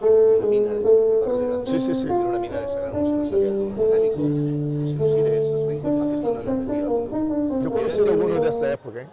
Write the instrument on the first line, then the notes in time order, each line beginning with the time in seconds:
tuba
0.01 A3
0.41 G#3
0.84 A3
1.25 B3
1.66 C4
2.09 F4
2.51 C#4
2.93 D4
3.30 G3
3.77 A3
4.15 D3
4.98 A3
5.83 D4
6.23 A#3
6.46 C4
6.68 D4
6.87 A#3
7.12 D#4
7.29 D4
7.49 C4
7.70 A#3
7.93 G#3
8.34 A#3